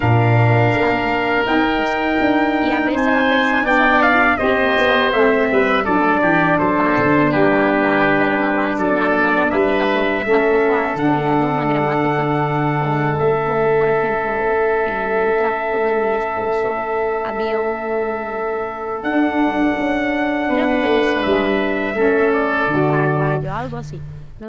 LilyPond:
<<
  \new Staff \with { instrumentName = "trumpet" } { \time 4/4 \tempo 4 = 82 f''2 g''2 | gis''4 g''8 f''8 dis''4 e''4 | d''4 c''4 b'2 | d''4 e''2 fis''4~ |
fis''2 e''2~ | e''1~ | e''2 fis''2~ | fis''4 e''4. d''4. | }
  \new Staff \with { instrumentName = "oboe" } { \time 4/4 ais'1 | c''4 d''4 c''4. b'8 | a'8 g'8 a'4 g'2 | a'4 b'4 a'2~ |
a'1~ | a'1~ | a'1 | b'2 a'2 | }
  \new Staff \with { instrumentName = "saxophone" } { \time 4/4 d'2 dis'2~ | dis'4 d'4 g'4 c'4 | d'1~ | d'2 cis'4 d'4~ |
d'2 cis'2~ | cis'1~ | cis'2 d'2~ | d'2 cis'4 fis'4 | }
  \new Staff \with { instrumentName = "tuba" } { \time 4/4 ais,4 ais4 dis'4 d'4 | c'4 b4 c'8 b8 a8 g8 | fis8 e8 fis8 d8 g2 | fis4 g4 a4 d4~ |
d2 a2~ | a1~ | a2 d'4 cis'4 | b8 a8 g4 a4 d4 | }
>>